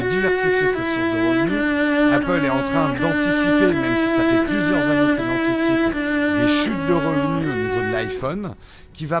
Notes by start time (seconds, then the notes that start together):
0.00 F#4
0.74 E4
1.48 D4
2.22 C#4
2.97 D4
3.71 E4
4.46 D4
5.17 E4
5.93 D4
6.68 C#4
7.42 F#4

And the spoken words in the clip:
diversifier ses sources de revenus. Apple est en train d'anticiper, même si ça fait plusieurs années qu'il anticipe, des chutes de revenus au niveau de l'iPhone, qui va